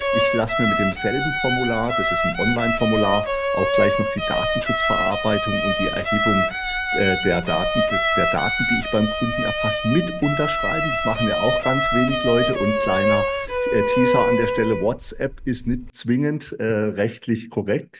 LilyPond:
\new Staff \with { instrumentName = "violin" } { \time 4/4 \tempo 4 = 129 cis''4 e''4 fis''2 | e''4 fis''8 e''8 dis''4 cis''4~ | cis''4 dis''4 e''4 dis''4~ | dis''4 e''4 fis''2 |
dis''4 e''4 fis''4 dis''4~ | dis''2 e''2 | dis''4 e''4 dis''4 cis''4~ | cis''4 b'2. | }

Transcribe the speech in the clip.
Ich lasse mir mit demselben Formular, das ist ein Online-Formular, auch gleich noch die Datenschutzverarbeitung und die Erhebung äh, der Daten, der Daten, die ich beim Kunden erfasse, mit unterschreiben. Das machen ja auch ganz wenig Leute. Und kleiner äh, Teaser an der Stelle, WhatsApp ist nicht zwingend äh, rechtlich korrekt.